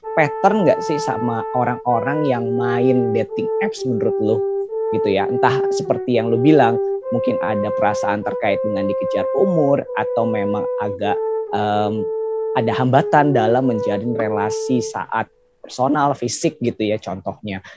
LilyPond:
\new Staff \with { instrumentName = "horn" } { \time 4/4 \tempo 4 = 128 a'1 | b'4 g'2 a'4 | g'2 a'4 g'4~ | g'8 fis'8 g'2 c''4~ |
c''4. b'8 c''2~ | c''4 b'2~ b'8 a'8~ | a'8 gis'8 a'2~ a'8 gis'8 | fis'4 b'4 a'2 | }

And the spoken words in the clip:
pattern nggak sih sama orang-orang yang main dating apps menurut lo gitu ya? Entah seperti yang lo bilang, mungkin ada perasaan terkait dengan dikejar umur atau memang agak um, ada hambatan dalam menjalin relasi saat personal, fisik gitu ya contohnya.